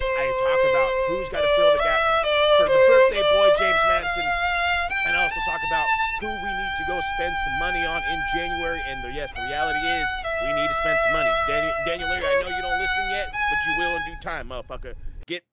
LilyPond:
\new Staff \with { instrumentName = "violin" } { \time 4/4 \tempo 4 = 135 c''2. d''4 | e''4 d''4 c''4 d''4 | e''4 f''2 g''4 | a''2 g''2~ |
g''1~ | g''4 fis''2 e''4~ | e''2. fis''8 cis''8 | fis''2 gis''2 | }